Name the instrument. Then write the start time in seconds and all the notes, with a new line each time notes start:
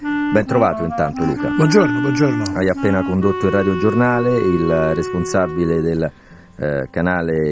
clarinet
0.00 D4
0.44 C4
0.67 A3
0.88 A#3
1.12 C4
1.35 D4
2.71 C#4
3.18 F#4